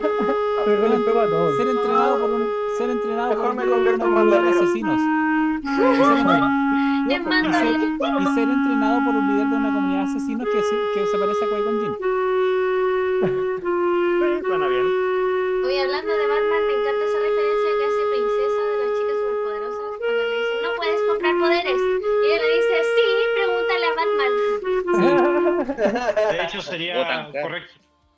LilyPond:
\new Staff \with { instrumentName = "clarinet" } { \time 4/4 \tempo 4 = 75 gis'1~ | gis'8 fis'8 f'4 dis'4 cis'4~ | cis'4 dis'4 cis'2~ | cis'4 gis'2 fis'4~ |
fis'4 f'4 fis'2 | gis'1~ | gis'4 ais'4 gis'8 f'8 fis'8 gis'8 | ais'2 gis'8. fis'16 f'4 | }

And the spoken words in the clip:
Pero les pego a todos. Ser entrenado por un. Ser entrenado Mejor por un me líder de convierto una en comunidad de bandolero. asesinos. Y y- ojo, y ser- bandolero. y ser entrenado por un líder de una comunidad de asesinos que, se- que se parece a Qui-Gon Jinn. Sí, suena bien. Hoy hablando de Batman, me encanta esa referencia que hace Princesa de las chicas superpoderosas cuando le dicen, no puedes comprar poderes. Y ella le dice, sí, pregúntale a Batman. De hecho, sería correcto.